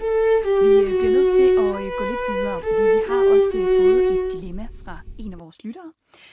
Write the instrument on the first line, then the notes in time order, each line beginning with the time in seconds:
viola
0.00 A4
0.44 G4
0.86 F#4
1.73 B4
2.62 A4
3.07 G4
3.50 F#4